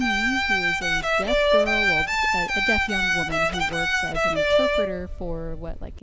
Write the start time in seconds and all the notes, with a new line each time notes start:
0.00 G5
0.81 F#5
1.02 E5
1.27 D5
1.65 G5
2.07 A5
2.48 G5
2.88 F#5
3.31 E5
3.53 F#5
3.59 G5
3.72 F#5
4.14 E5
4.35 D5